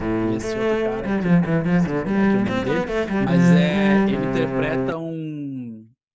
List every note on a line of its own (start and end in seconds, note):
0.00 0.40 A2
0.42 1.04 A3
1.04 1.23 G3
1.23 1.43 F3
1.45 1.65 E3
1.65 1.85 F3
1.86 2.05 D3
2.05 2.46 G3
2.48 2.67 C4
2.67 2.87 B3
2.87 3.08 A3
3.09 3.27 G3
3.27 3.68 F3
3.72 4.12 G3
4.12 4.92 C3